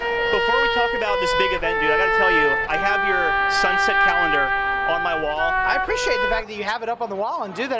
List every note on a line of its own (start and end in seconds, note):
0.00 1.06 A#4
1.06 1.59 B4
1.62 2.68 A4
2.68 5.36 G4
5.36 5.87 F#4
5.87 6.41 B4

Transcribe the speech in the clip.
Before we talk about this big event, dude, I got to tell you, I have your sunset calendar on my wall. I appreciate the fact that you have it up on the wall and do that